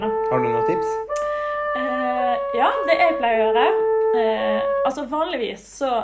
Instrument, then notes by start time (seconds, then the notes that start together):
horn
0.00 A4
1.08 D5
2.17 C#5
3.30 A4
4.36 C#5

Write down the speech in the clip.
da. Har du noen tips? Uh, ja, det jeg pleier å gjøre uh, Altså Vanligvis så